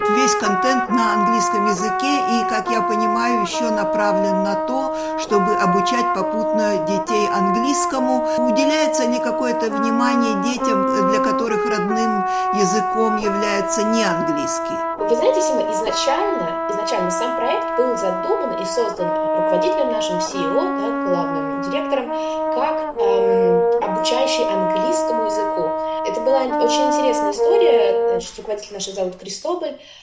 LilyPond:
\new Staff \with { instrumentName = "trombone" } { \time 4/4 \tempo 4 = 68 gis'8 fis'8 f'4 fis'4 f'4 | dis'2 f'4 dis'4 | f'4 dis'2 cis'4 | c'4 gis'8 fis'4. e'4~ |
e'4 dis'4 e'2~ | e'4. dis'4. cis'4~ | cis'4 dis'4 ais4 dis'4~ | dis'2 d'4 ais4 | }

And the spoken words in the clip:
Весь контент на английском языке и, как я понимаю, еще направлен на то, чтобы обучать попутно детей английскому. Уделяется ли какое-то внимание детям, для которых родным языком является не английский? Вы знаете, Сима, изначально, изначально сам проект был задуман и создан руководителем нашим CEO, да, главным директором, как эм, обучающий английскому языку. Это была очень интересная история. Значит, руководитель наш зовут Кристобаль.